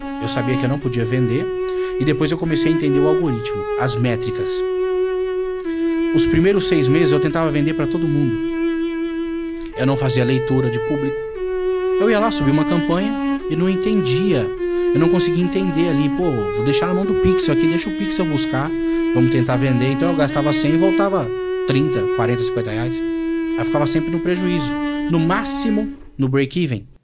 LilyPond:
\new Staff \with { instrumentName = "viola" } { \time 4/4 \tempo 4 = 74 cis'4 fis'2 e'8 fis'8 | gis'4 fis'2 e'4 | fis'4 e'2. | a'2 fis'4 d'4 |
cis'8 fis'4. f'4 cis'4 | gis'4 fis'8 e'8 dis'4 e'4 | cis'4 dis'8 e'8 fis'2 | e'2 d'4 cis'4 | }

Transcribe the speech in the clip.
eu sabia que eu não podia vender, e depois eu comecei a entender o algoritmo, as métricas. Os primeiros seis meses eu tentava vender para todo mundo. Eu não fazia leitura de público. Eu ia lá, subia uma campanha e não entendia. Eu não conseguia entender ali, pô, vou deixar na mão do Pixel aqui, deixa o Pixel buscar, vamos tentar vender. Então eu gastava 100 e voltava 30, 40, 50 reais. Aí ficava sempre no prejuízo. No máximo, no break-even